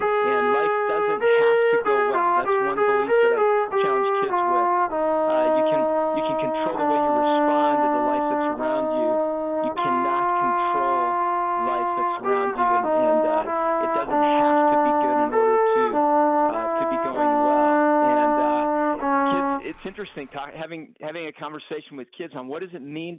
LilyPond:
\new Staff \with { instrumentName = "trombone" } { \time 4/4 \tempo 4 = 98 gis'2 ais'4 gis'8 f'8 | g'8 gis'8 ais'8 gis'8 g'4 f'4 | dis'2. d'4~ | d'2 dis'2 |
f'1 | g'8 f'8 dis'4 e'4 d'4~ | d'4 a'4 d'4 e'4 | d'2. cis'4 | }